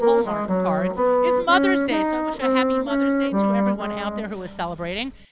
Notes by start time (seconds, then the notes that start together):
0.00 A#3
0.24 G#3
0.48 F#3
0.95 B3
1.47 C#4
1.89 D#4
2.40 C4
2.84 C#4
3.31 G3
3.77 G#3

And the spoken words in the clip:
Hallmark cards, is Mother's Day. So I wish a happy Mother's Day to everyone out there who is celebrating.